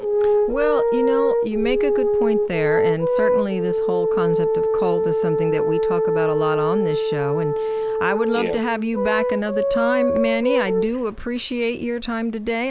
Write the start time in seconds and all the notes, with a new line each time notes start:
0.00 G#4
0.49 A#4
1.51 G#4
2.51 A4
2.98 B4
3.48 A4
8.93 B4
9.45 C#5
10.42 B4
10.65 A4